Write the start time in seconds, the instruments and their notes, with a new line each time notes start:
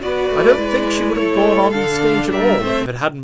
0.00 cello B3, viola F#4, violin B4 D5
0.30 cello A3
0.57 cello G#3, viola E4
1.14 cello A3, violin A4 C#5
1.70 cello D3, viola D4, violin F5
2.31 cello G3, violin A#4 E5
2.59 cello A3, viola C4, violin C5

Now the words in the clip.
I don't think she would have gone on the stage at all if it hadn't